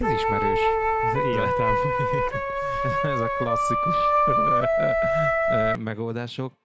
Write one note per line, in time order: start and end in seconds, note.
0.02 1.14 A4
1.14 2.30 B4
2.31 3.46 C#5
3.46 4.60 D5
4.60 5.75 E5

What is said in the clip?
ez ismerős. Ez életem. ez a klasszikus megoldások.